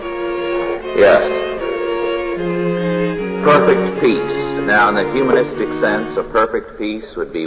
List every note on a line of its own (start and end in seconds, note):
0.00 0.78 A#3
0.00 0.79 F4
0.00 0.79 A#4
0.00 0.79 C#5
0.78 1.57 A3
0.78 1.58 F#4
0.78 1.59 C5
0.84 1.59 D#5
1.59 2.36 A#3
1.59 2.77 F4
1.59 2.37 A#4
1.59 2.37 C#5
2.36 3.15 F3
2.36 3.53 G#4
2.36 3.16 C5
2.77 3.16 D#4
3.17 3.94 F#3
3.17 4.75 C#4
3.17 3.95 A#4
3.53 3.93 F#4
3.94 4.73 C#3
3.94 5.53 F4
3.94 4.74 G#4
4.75 5.54 D3
4.75 6.36 A#3
4.75 5.53 A#4
5.53 6.34 D#3
5.53 6.33 D#4
5.53 6.32 F#4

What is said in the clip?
Yes. Perfect peace. Now, in the humanistic sense, a perfect peace would be